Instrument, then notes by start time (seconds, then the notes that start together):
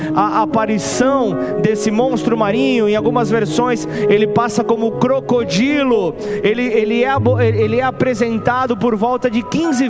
tuba
0.00 D#4
0.48 C#4
0.99 C4
1.48 G#3
1.97 D#3
2.46 G#3
2.97 D3
3.44 D#3
3.94 G#3
4.92 C#3
5.38 C#4
5.68 C4
5.90 A#3
6.18 G#3
6.40 F#3
6.64 G#3
7.15 G#2
7.63 C#3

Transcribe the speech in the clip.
a aparição desse monstro marinho, em algumas versões ele passa como crocodilo ele, ele, é, ele é apresentado por volta de 15